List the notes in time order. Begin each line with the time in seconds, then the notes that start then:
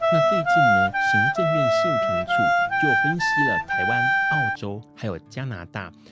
0.00 E5
0.44 F5
0.92 G5
1.34 E5
2.26 F5
2.69 G5
3.18 A5
3.67 G5